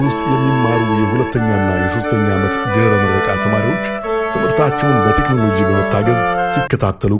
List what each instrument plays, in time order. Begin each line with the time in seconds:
0.00 bassoon A3, clarinet E4, oboe C#5, flute A5
1.32 bassoon D4, clarinet D4, oboe A4, flute F#5
2.03 clarinet A4, oboe D5
2.33 bassoon C#4
2.66 bassoon B3, clarinet B4
3.02 bassoon A3
3.33 bassoon G3, flute E5
4.02 bassoon A3, clarinet A4, oboe C#5
4.66 bassoon D3, oboe D5, flute F#5
5.36 bassoon A3, oboe C#5, flute E5
5.70 bassoon G3
6.00 bassoon F3, oboe D5, flute F5
6.37 oboe C5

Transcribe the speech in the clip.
ውስጥ የሚማሩ የሁለተኛና የሶስተኛ ዓመት ድኅረ ምረቃ ተማሪዎች ትምህርታቸውን በቴክኖሎጂ በመታገዝ ሲከታተሉ